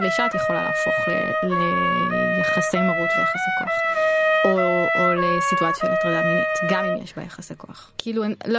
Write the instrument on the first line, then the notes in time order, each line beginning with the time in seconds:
trumpet
0.00 E5
0.32 D#5
1.49 C#5
2.10 D#5
2.74 E5
3.34 F#5
3.66 E5
3.94 D#5
4.56 E5
5.16 C#5
5.80 D#5